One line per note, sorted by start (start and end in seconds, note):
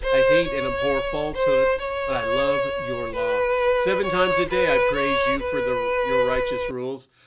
0.03 0.43 C5
0.43 1.33 C#5
1.34 1.78 C5
1.78 3.12 C#5
3.12 4.02 B4
4.02 4.47 C#5
4.50 4.94 B4
4.94 5.38 C#5
5.39 6.71 B4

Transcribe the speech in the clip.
I hate and abhor falsehood, but I love your law. Seven times a day I praise you for the, your righteous rules.